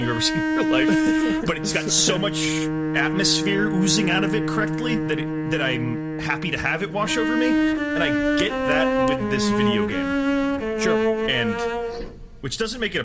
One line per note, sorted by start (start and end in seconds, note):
0.00 1.41 D#4
1.44 7.06 D#3
7.06 7.76 D#4
7.76 8.47 D4
8.49 9.18 C4
9.18 9.89 G#3
9.91 10.59 C#4
10.59 11.29 A3
11.29 12.00 A#3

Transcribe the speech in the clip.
you've ever seen in your life. but it's got so much atmosphere oozing out of it correctly that it, that I'm happy to have it wash over me. And I get that with this video game Sure. and which doesn't make it a